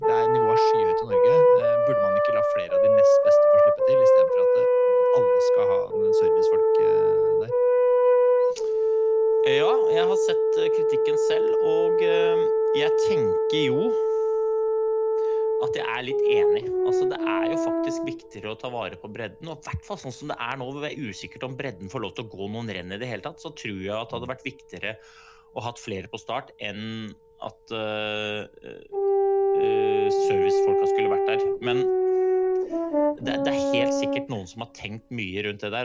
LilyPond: \new Staff \with { instrumentName = "horn" } { \time 4/4 \tempo 4 = 56 a'4 b'8 d''4 cis''8 d''8 c''8 | b'4. a'4. b'4 | a'1~ | a'2. gis'8 fis'8 |
e'4 a'2.~ | a'1~ | a'2. g'4~ | g'4. fis'4 e'16 d'16 cis'4 | }